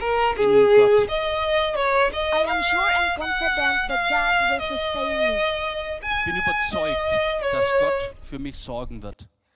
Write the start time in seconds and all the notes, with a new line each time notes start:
0.00 A#4
0.37 G#4
1.08 D#5
1.75 C#5
2.12 D#5
2.46 F5
3.21 F#5
3.88 F5
4.59 D#5
6.02 G#5
6.71 D#5
7.41 C#5